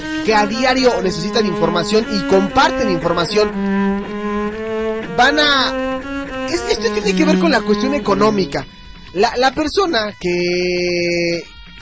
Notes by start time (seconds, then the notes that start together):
0.00 D#4
0.29 C#4
0.52 C4
0.77 A#3
1.02 G#3
2.04 C#4
2.50 C4
3.04 A#3
3.29 G#3
3.53 G3
4.07 G#3
4.52 A3
5.05 A#3
5.51 C4
6.02 C#4
6.29 C4
6.53 A#3
6.76 G#3
7.04 F#3
7.55 G#3
8.02 C#3